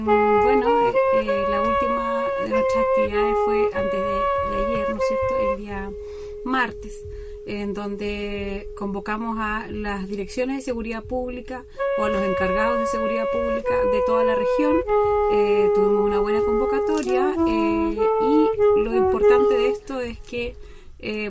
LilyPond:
\new Staff \with { instrumentName = "saxophone" } { \time 4/4 \tempo 4 = 97 gis'4 ais'8 c''8 cis''2 | c''4 gis'4 cis''2 | c''4 gis'2.~ | gis'1~ |
gis'2. cis''4~ | cis''2 b'2 | gis'2.~ gis'8 fis'8 | e'4 a'4 gis'8 fis'8 gis'4 | }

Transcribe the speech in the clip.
mm, bueno, eh, eh, la última de nuestras actividades fue antes de, de ayer, ¿no es cierto?, el día martes en donde convocamos a las direcciones de seguridad pública o a los encargados de seguridad pública de toda la región. Eh, tuvimos una buena convocatoria eh, y lo importante de esto es que eh,